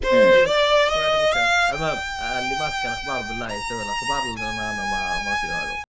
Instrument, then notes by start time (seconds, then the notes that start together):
violin
0.03 C5
0.45 D5
0.89 D#5
1.32 F5
1.72 G5
3.49 A#5
4.36 G#5